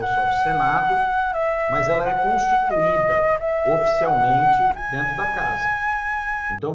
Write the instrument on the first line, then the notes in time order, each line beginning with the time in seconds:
flute
0.00 F#5
1.33 E5
2.03 F#5
2.70 D#5
3.40 E5
4.05 F#5
4.75 G#5